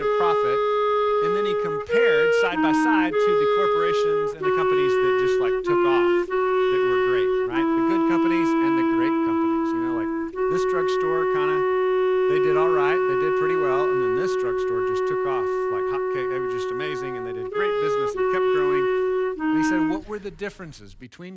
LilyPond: \new Staff \with { instrumentName = "clarinet" } { \time 4/4 \tempo 4 = 96 gis'2. ais'4 | dis'4 gis'2 fis'4~ | fis'4 f'4 fis'2 | e'1~ |
e'8 fis'2.~ fis'8~ | fis'1~ | fis'1 | gis'4 fis'2 dis'4 | }